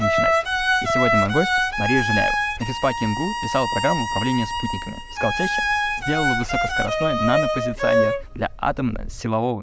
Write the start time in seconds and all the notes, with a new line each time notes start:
0.00 E5
0.45 F#5
0.85 E5
1.29 F#5
1.72 G#5
2.60 A#5
5.16 G#5
6.01 F#5
6.48 F5
6.68 F#5
6.87 D#5
7.78 C#5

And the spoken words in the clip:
начинать. И сегодня мой гость Мария Жиляева. На физпаке МГУ писала программу управления спутниками. В Скалтехе сделала высокоскоростной нанопозиционер для атомно-силового